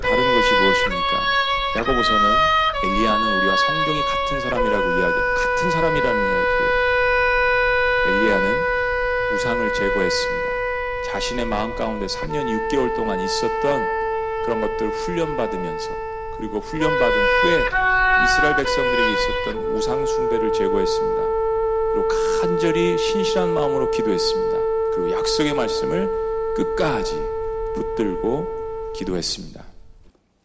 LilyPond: \new Staff \with { instrumentName = "oboe" } { \time 4/4 \tempo 4 = 66 b'4 cis''4 dis''4 cis''4~ | cis''4 b'2.~ | b'1~ | b'4. a'2~ a'8~ |
a'2~ a'8 b'4 fis'8~ | fis'8 b'4 a'2~ a'8~ | a'1~ | a'1 | }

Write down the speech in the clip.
다른 것이 무엇입니까? 야고보서는 엘리야는 우리와 성정이 같은 사람이라고 이야기합니다. 같은 사람이라는 이야기예요. 엘리야는 우상을 제거했습니다. 자신의 마음 가운데 3년 6개월 동안 있었던 그런 것들을 훈련받으면서 그리고 훈련받은 후에 이스라엘 백성들에게 있었던 우상 숭배를 제거했습니다. 그리고 간절히 신실한 마음으로 기도했습니다. 그리고 약속의 말씀을 끝까지 붙들고 기도했습니다.